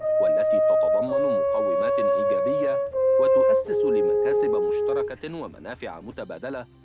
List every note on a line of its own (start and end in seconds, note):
0.00 1.08 D#5
1.08 2.91 C#5
2.91 3.65 C5
3.66 5.12 G#4